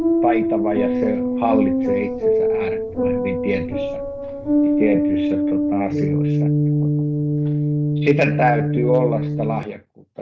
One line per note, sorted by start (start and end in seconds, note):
0.00 0.74 E4
0.74 1.47 B3
1.47 1.84 C4
1.84 2.20 B3
2.20 2.94 A3
2.96 3.70 B3
3.71 4.45 C#4
4.45 5.90 D4
5.90 9.61 D3